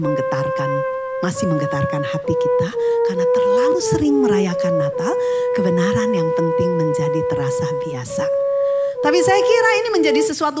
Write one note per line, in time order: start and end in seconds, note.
0.01 1.33 C5
1.33 2.23 C#5
2.24 2.69 B4
2.73 3.13 A#4
3.13 3.79 B4
3.79 4.02 A4
4.02 4.47 G#4
4.49 4.93 C#5
4.93 8.06 B4
8.06 8.94 C#5
8.94 9.84 B4
9.87 10.31 A4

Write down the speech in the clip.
menggetarkan masih menggetarkan hati kita karena terlalu sering merayakan Natal, kebenaran yang penting menjadi terasa biasa. Tapi saya kira ini menjadi sesuatu